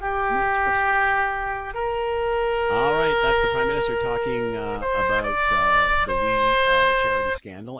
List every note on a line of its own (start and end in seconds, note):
0.00 1.74 G4
1.74 4.78 A#4
4.81 5.22 C5
5.22 6.07 D5
6.07 7.38 C5